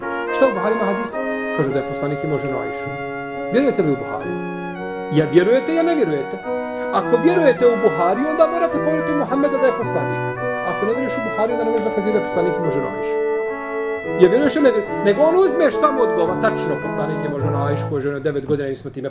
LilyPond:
<<
  \new Staff \with { instrumentName = "trumpet" } { \time 4/4 \tempo 4 = 107 ais'8 c''8 cis''4 dis''4 f''4~ | f''2.~ f''8 gis''8~ | gis''8 fis''2.~ fis''8~ | fis''8 gis''4 e''4 d''8 cis''8 d''8~ |
d''8 cis''4 b'4 d''4 e''8~ | e''8 fis''2 e''4.~ | e''2.~ e''8 d''8 | cis''8 d''8 b'2 a'4 | }
  \new Staff \with { instrumentName = "horn" } { \time 4/4 f'4 ais'4 gis'2~ | gis'1~ | gis'8 ais'2. b'8~ | b'4. ais'4 b'4.~ |
b'8 ais'4 fis'4 b'4. | a'4. b'4. a'4~ | a'4 gis'8 a'8 b'8 gis'8 a'8 b'8 | e'4 fis'4 e'8 d'8 cis'4 | }
  \new Staff \with { instrumentName = "trombone" } { \time 4/4 cis'8 dis'8 f'4 dis'4 cis'4~ | cis'1~ | cis'2.~ cis'8 dis'8~ | dis'8 e'8 dis'8 cis'4 fis'4 g'8 |
e'8 cis'8 d'16 e'16 d'4 fis'4 e'8~ | e'8 d'2.~ d'8 | cis'4 b4 e'8 d'8 cis'8 b8 | a2 gis4 e4 | }
  \new Staff \with { instrumentName = "tuba" } { \time 4/4 ais2 c'4 cis'4~ | cis'4 cis4 cis'4. f8~ | f8 fis2. b8~ | b8 e4 fis4 b4 e8~ |
e8 fis4 b,4 b4 cis'8~ | cis'8 d'8 cis'8 b8 a8 g8 a4~ | a4 e8 fis8 gis8 e8 fis8 gis8 | a4 d4 e4 a,4 | }
>>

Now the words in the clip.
Šta u Buhari ima hadis? Kažu da je poslanik imao ženu Ajšu. Vjerujete li u Buhari? Ja vjerujete, ja ne vjerujete. Ako vjerujete u Buhari, onda morate povjeriti u Muhammeda da je poslanik. Ako ne vjeruješ u Buhari, onda ne možeš dokazati da je poslanik imao ženu Ajšu. Je vjeruješ ili ne vjeruješ? Nego on uzme šta mu odgova. Tačno, poslanik je možda na Ajšu koji je ženo devet godina i mi smo time